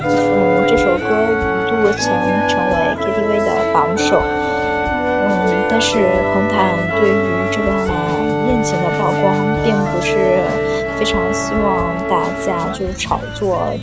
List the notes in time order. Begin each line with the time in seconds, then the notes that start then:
0.00 B3 D4 G#4 F5
0.98 C#4 A4 F#5
1.97 B3 D4 B4 G#5
2.95 C#4 E4 A4 E5
3.95 D4 F#5
4.45 C#4
4.91 B3 B4
5.39 A3
5.91 G3 E5
6.88 A3 C#4 A4
7.86 D3 D4 F#5
9.83 A3 E5
10.83 C#4